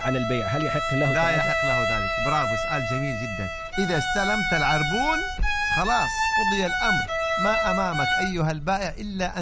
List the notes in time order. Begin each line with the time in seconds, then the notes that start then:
0.00 E5
3.71 F#5
5.42 G#5
5.84 A5
6.65 F#5
7.07 E5
7.91 F#5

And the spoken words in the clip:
عن البيع هل يحق له لا تراجع؟ يحق له ذلك. برافو سؤال جميل جدا. إذا استلمت العربون خلاص قضي الأمر. ما أمامك أيها البائع إلا